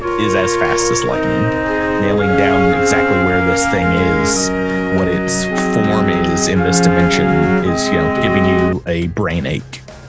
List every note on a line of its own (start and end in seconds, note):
0.00 1.09 A#3
0.00 1.09 F4
0.00 1.65 A#4
0.00 1.09 C#5
1.09 2.17 C4
1.09 2.17 D#4
1.09 2.18 D#5
1.65 3.28 G#4
2.17 2.72 C#4
2.17 5.45 C#4
2.17 4.36 F5
2.72 3.26 C4
3.30 3.83 A#3
3.30 5.47 A#4
3.83 4.35 G#3
4.35 6.53 F#3
4.35 6.54 D#5
5.47 6.52 C4
5.47 8.16 G#4
6.52 7.10 F3
6.52 7.61 C#4
6.52 7.66 F5
7.10 7.63 F#3
7.63 8.72 G#3
7.63 8.73 C4
7.63 8.73 D#5
8.16 8.71 F#4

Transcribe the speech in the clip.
is as fast as lightning nailing Okay. down exactly where this thing is what its form is in this dimension is you know giving you a brain ache